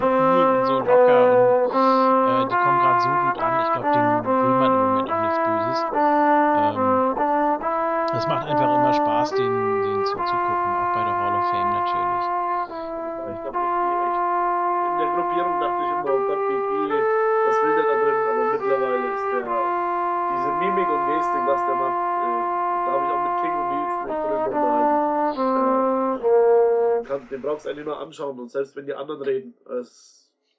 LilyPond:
\new Staff \with { instrumentName = "trombone" } { \time 4/4 \tempo 4 = 71 c'4 b4 c'4 f'4 | e'8 d'8 c'4 e'4 d'4 | c'8 d'8 e'4 d'4 g'4 | f'2. e'4 |
f'2. g'4 | a'2 g'4 f'4~ | f'1~ | f'8 dis'8 d'4 c'4 ais4 | }